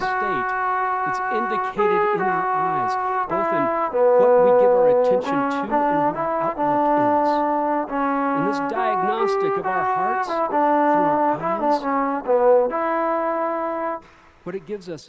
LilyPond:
\new Staff \with { instrumentName = "trombone" } { \time 4/4 \tempo 4 = 137 fis'1 | gis'4 fis'2~ fis'8 e'8~ | e'4 b2. | cis'4 d'4 e'4 d'4~ |
d'2 cis'2 | fis'4 g'4 fis'4. e'8 | d'2 e'8 d'8 cis'4 | b4 e'2. | }